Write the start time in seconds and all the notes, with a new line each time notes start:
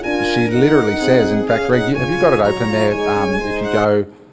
0.00 D4 F4 A#4 G#5
0.50 D#4 F#5
0.98 C4 G#4
1.48 C#4 F5
1.69 D#4 F#5
1.93 C#3 F4 C#5 G#5
2.43 F#3 F#4 A#5
2.67 F4
2.90 G#3 D#4 G#5
3.13 C#4
3.39 D#4 C5
3.64 F#5